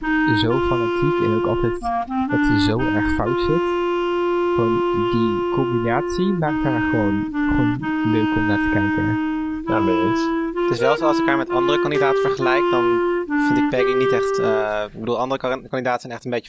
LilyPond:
\new Staff \with { instrumentName = "clarinet" } { \time 4/4 \tempo 4 = 131 dis'4 f'2. | ais8 c'8 d'4 dis'4 f'4~ | f'1~ | f'2 dis'2 |
d'4 dis'2.~ | dis'4 e'2 f'8 ais'8 | e'4 f'4 g'4 f'4~ | f'4 d'4 g'2 | }